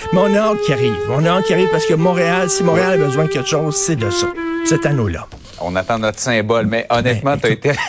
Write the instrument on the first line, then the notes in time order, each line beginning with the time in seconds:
violin
0.00 A4
0.41 G#4
1.21 A4
1.98 G4
3.99 F4
4.35 E4